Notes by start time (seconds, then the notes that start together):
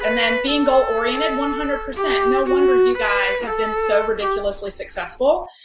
0.00 B4
0.46 A4
1.96 G4
2.45 F#4
2.94 B4
3.46 A4
4.21 G4